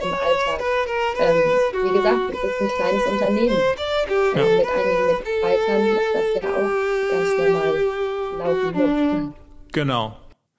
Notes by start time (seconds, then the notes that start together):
0.00 C#5
0.59 B4
0.86 A#4
1.14 B4
1.72 F#4
2.33 B4
3.47 C5
3.77 D5
4.09 G4
4.37 A4
4.63 B4
5.24 A4
6.41 G4
8.45 F#4
8.73 D4